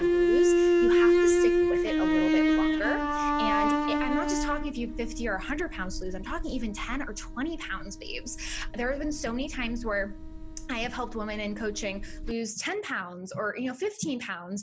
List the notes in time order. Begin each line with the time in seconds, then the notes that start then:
0.00 F4
1.85 D#4
2.83 D4
4.70 D#4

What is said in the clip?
to lose, you have to stick with it a little bit longer. And I'm not just talking if you have 50 or 100 pounds to lose, I'm talking even 10 or 20 pounds, babes. There have been so many times where I have helped women in coaching lose 10 pounds or, you know, 15 pounds.